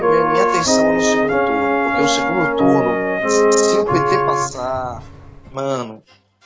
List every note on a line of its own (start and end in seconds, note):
0.00 0.65 A#3
0.00 0.65 F4
0.00 0.65 A#4
0.00 0.66 C#5
0.65 1.30 C4
0.65 1.28 D#4
0.65 1.93 G#4
0.65 1.28 D#5
1.28 3.21 C#4
1.28 1.94 C#4
1.28 2.57 F5
1.93 2.59 A#3
1.93 3.20 A#4
2.58 3.22 F#3
2.58 3.86 D#5
3.20 3.87 G#3
3.20 3.85 C4
3.20 4.49 G#4
3.86 4.55 C#3
3.86 4.51 F4
3.86 4.50 C#5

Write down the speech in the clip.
minha atenção é no segundo turno, porque o segundo turno, se o PT passar, mano,